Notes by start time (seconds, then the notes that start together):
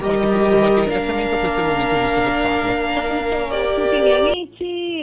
0.00 G3 G4 A#4 D#5
0.85 A#3 D4 F5
3.50 G4 D5